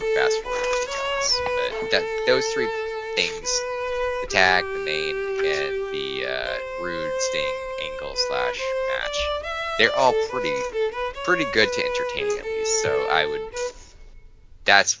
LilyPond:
\new Staff \with { instrumentName = "violin" } { \time 4/4 \tempo 4 = 140 a'4 b'4 cis''4 b'4 | a'1 | b'2 g'2~ | g'2. c''4~ |
c''2. b'4 | c''4 d''4 e''4 d''8 a'8 | b'4 a'8 b'8 cis''4 b'4~ | b'8 gis'8 a'2~ a'8 b'8 | }